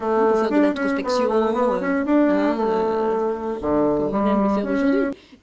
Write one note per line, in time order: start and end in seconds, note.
0.00 0.49 A3
0.49 0.74 D4
0.74 1.00 C#4
1.03 1.28 B3
1.28 1.53 A3
1.53 1.79 B3
1.80 2.05 C#4
2.05 2.56 D4
2.56 3.59 A3
3.61 4.11 D3
4.11 4.62 G3
4.62 5.13 C#4